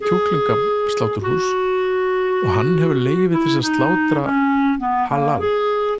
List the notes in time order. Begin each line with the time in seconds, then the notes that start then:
0.01 G#4
1.21 F#4
3.31 E4
3.61 D#4
4.21 C#4
4.78 B3
5.09 A#3
5.38 G#4